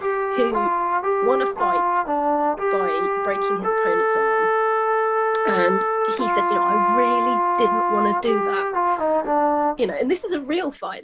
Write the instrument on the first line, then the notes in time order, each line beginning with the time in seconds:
trombone
0.00 G4
0.53 F4
1.03 G4
1.59 F4
2.06 D4
2.57 G4
3.63 A4
6.18 F4
8.24 G4
8.74 F4
8.98 D#4
9.25 D4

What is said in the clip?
who won a fight by breaking his opponent's arm, and he said, you know, I really didn't want to do that. You know, and this is a real fight.